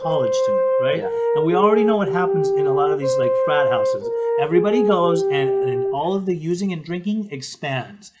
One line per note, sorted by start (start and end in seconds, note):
0.00 1.00 C5
1.00 1.48 A#4
1.48 1.98 G#4
2.02 3.00 G4
3.00 4.00 C5
4.00 4.50 A#4
4.50 4.99 G#4
4.99 5.99 G4